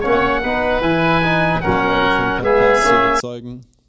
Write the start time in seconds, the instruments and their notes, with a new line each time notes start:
0.00 tuba A#3, trombone C#4, oboe C#5 F#5
0.43 tuba B3, trombone D#4, oboe B4
0.80 tuba E3, trombone E4, oboe G#5
1.22 trombone D#4
1.60 tuba F#3, trombone C#4, oboe A#4 F#5
2.41 tuba G#3, trombone B3, oboe G#4 E5
2.82 tuba A#3, trombone C#4